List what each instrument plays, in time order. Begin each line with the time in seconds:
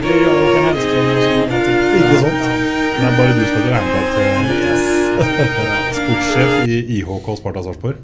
0.00 cello A#3, viola F4, violin A#4 C#5
0.72 cello C4, viola D#4, violin G#4 D#5
1.48 cello D4, viola F4, violin A#4 F5
2.22 cello D#4, viola D#4, violin G5
2.97 cello D4
3.72 cello C4, violin C5 G#5
4.46 cello D4, viola F4, violin A#4
5.19 cello D#4, viola D#4, violin G5
5.91 cello A#3, viola D4, violin F5
6.27 violin G#4